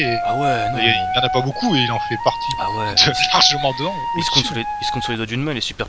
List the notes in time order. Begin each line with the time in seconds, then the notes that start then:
0.00 F5
0.72 F#5
1.50 G#5
2.18 A#5
2.93 F#5
3.67 A#5
4.42 G#5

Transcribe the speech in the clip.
et Ah ouais, non. il, y a- mais- il y en a pas beaucoup et il en fait partie. Ah ouais. de- largement dedans. Il se, compte sur les, il se compte sur les doigts d'une main les super